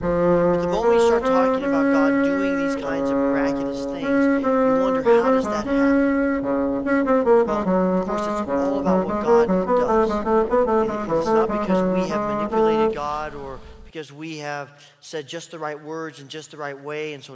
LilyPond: \new Staff \with { instrumentName = "bassoon" } { \time 4/4 \tempo 4 = 149 f2 ais4 c'4 | cis'2. cis4~ | cis2 cis'4 c'4~ | c'8 ais8 c'8 gis8 cis'2 |
cis4 cis'8 c'8 ais8 gis8 fis4 | gis4 cis4 fis8 gis8 ais8 fis8 | b8 a8 gis8 a8 b8 a8 gis8 e8 | a8 gis8 fis4 gis4 a4 | }